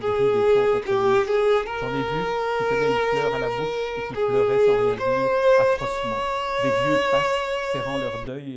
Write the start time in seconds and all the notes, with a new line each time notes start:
0.00 G#4
0.86 G4
1.27 G#4
1.66 A#4
4.14 G#4
4.98 C5
5.78 C#5